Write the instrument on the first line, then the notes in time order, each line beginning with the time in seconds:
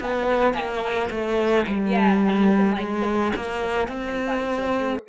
cello
0.00 B3
0.54 A#3
1.10 A3
1.66 G3
2.76 G#3
3.35 A#3
3.87 C4